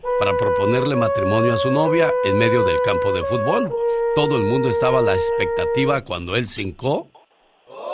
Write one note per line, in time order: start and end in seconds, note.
0.03 0.92 B4
0.92 1.84 C#5
1.84 3.20 B4
3.20 3.66 C#5
3.69 6.00 A#4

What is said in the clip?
para proponerle matrimonio a su novia en medio del campo de fútbol. Todo el mundo estaba a la expectativa cuando él cincó.